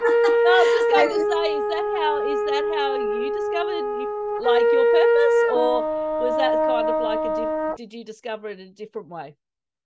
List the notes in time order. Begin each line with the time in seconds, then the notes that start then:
0.00 A#4
1.11 G#4
4.43 A#4
5.54 D#4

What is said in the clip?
I was just going to say, is that how is that how you discovered like your purpose, or was that kind of like a di- did you discover it in a different way?